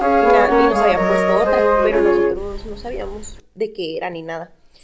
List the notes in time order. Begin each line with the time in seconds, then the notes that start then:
0.00 C#4 G#4 C#5 F5
0.23 B3
0.46 A#3 C#4 F#5
0.71 G#3 G#4 F5
0.94 F#3 A#4 D#5
1.41 G#3 G#4 C5
1.79 F#4
1.87 C#3 F4 G#4 C#5